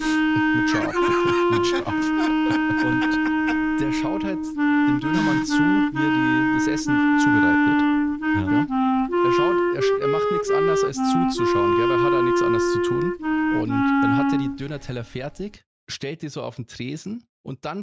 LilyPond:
\new Staff \with { instrumentName = "clarinet" } { \time 4/4 \tempo 4 = 132 dis'2 f'2 | dis'1~ | dis'2 d'4 dis'4 | d'4 dis'2 d'4~ |
d'2 dis'8 d'8 c'4 | f'4. g'8 gis'4 g'4 | c'4 f'2.~ | f'4 dis'4 cis'2 | }